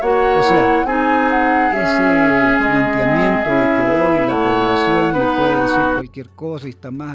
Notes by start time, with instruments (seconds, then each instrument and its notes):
0.00 bassoon A#3, clarinet F#4, oboe C#5, flute F#5
0.43 clarinet E4
0.84 bassoon C4, clarinet D#4, oboe G#4, flute G#5
1.30 flute F#5
1.72 clarinet C#4, bassoon C#4, flute E5
2.59 bassoon G#3, flute D#5
3.01 clarinet C4
3.43 bassoon C#4, clarinet E4, flute E5
3.84 bassoon B3
4.27 bassoon A3, oboe C#5, flute F#5
5.12 bassoon B3, clarinet D#4, oboe B4
5.58 oboe F#4